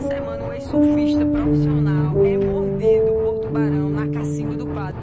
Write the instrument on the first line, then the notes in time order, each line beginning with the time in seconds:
tuba
0.00 C#4
0.72 D4
1.41 D3
2.13 G3
2.81 A3
3.49 D3